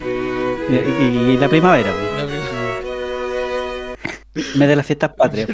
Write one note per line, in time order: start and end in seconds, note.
0.00 0.57 B2
0.00 0.56 D#4
0.00 0.58 F#4
0.00 0.83 B4
0.56 1.68 B3
0.56 1.12 E4
0.56 0.85 G#4
0.83 1.11 A#4
0.83 1.11 C#5
1.11 1.68 F#4
1.11 2.24 B4
1.11 1.68 D#5
1.68 1.97 A#3
1.68 2.25 G#4
1.68 2.25 E5
2.00 2.28 G#3
2.27 2.83 A#3
2.27 3.95 F#4
2.27 2.83 C#5
2.27 2.52 F#5
2.52 2.81 E5
2.83 3.95 B3
2.83 3.95 B4
2.83 3.95 D#5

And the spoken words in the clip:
Y, y- y la primavera, po. La primera No. Me de las fiestas patrias.